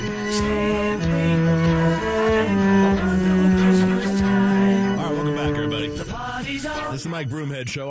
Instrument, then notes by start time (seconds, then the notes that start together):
cello
0.00 G#3
0.99 E3
2.00 A3
2.46 G3
3.00 F#3
4.00 G3
4.98 D3